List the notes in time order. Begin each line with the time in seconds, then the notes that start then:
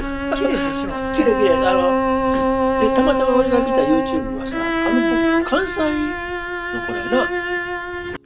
0.00 C#4
0.88 C4
4.51 E4
5.41 F4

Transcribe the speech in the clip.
綺麗でしょ 綺麗綺麗。あの、で、たまたま俺が見た YouTube はさ、あの子、関西 のな。